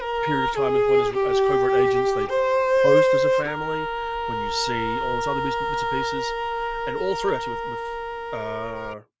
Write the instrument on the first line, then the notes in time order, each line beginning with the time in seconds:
violin
0.00 A#4
0.55 G#4
1.13 G4
2.29 C5
3.46 A#4